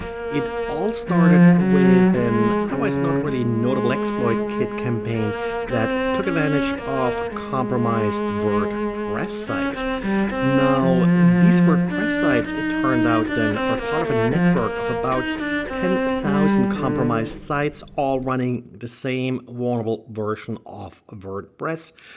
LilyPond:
\new Staff \with { instrumentName = "cello" } { \time 4/4 \tempo 4 = 111 ais2 f4 fis4 | gis4 cis4 gis2~ | gis4. ais4 c'4 cis'8~ | cis'8 ais4 gis2~ gis8~ |
gis4. cis'8 c'8 g8 c'4 | f2 d'4 dis'4~ | dis'8 d'8 c'8 ais8 a8 f8 ais4 | dis'8 d'8 c'4 g4 d4 | }